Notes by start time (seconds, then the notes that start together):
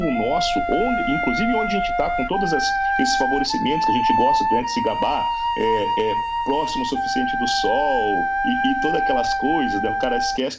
0.00 F5
2.31 G5
3.47 A5
4.61 A#5
6.93 G5